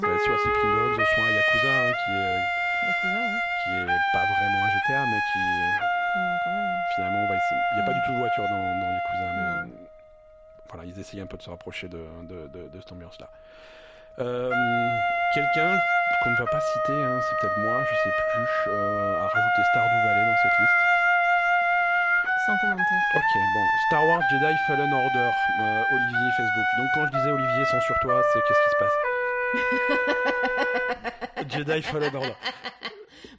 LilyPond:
\new Staff \with { instrumentName = "trumpet" } { \time 4/4 \tempo 4 = 62 gis'4 dis''4 f''2 | g''4 gis''4 f''2~ | f''2 dis''2~ | dis''2. f''4~ |
f''4 dis''2. | f''2. fis''8 gis''8 | a''4 g''2 fis''4 | e''4 d''4 b'2 | }